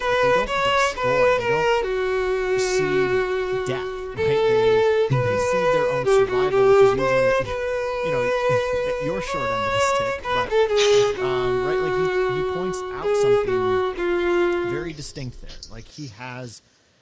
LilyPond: \new Staff \with { instrumentName = "violin" } { \time 4/4 \tempo 4 = 129 b'4 cis''4 b'4 ais'4 | fis'1~ | fis'4 a'2 b'4~ | b'4 g'8 fis'8 g'4 c''4 |
b'1 | cis''2 b'8 a'8 gis'4 | fis'1 | gis'4 fis'4 f'2 | }